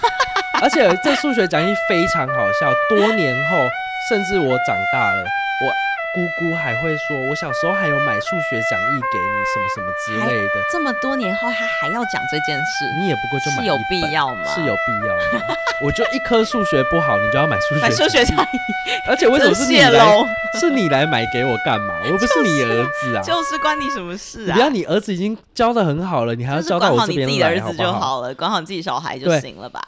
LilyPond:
\new Staff \with { instrumentName = "trumpet" } { \time 4/4 \tempo 4 = 80 fis''2 e''4 d''4 | e''4 fis''4 f''4 g''4 | e''2 d''4 e''4 | c''4 d''2 e''4 |
fis''4 g''2 e''4 | d''8 e''4. d''2 | fis''2 e''2 | fis''4 d''2 cis''4 | }